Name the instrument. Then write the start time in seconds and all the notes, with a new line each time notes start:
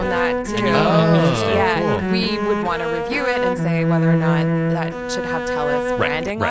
cello
0.00 B3
0.46 G#3
0.89 E3
1.34 A3
1.77 G#3
1.99 F#3
2.25 G#3
2.66 A#3
3.16 B3
3.56 E3
4.91 B3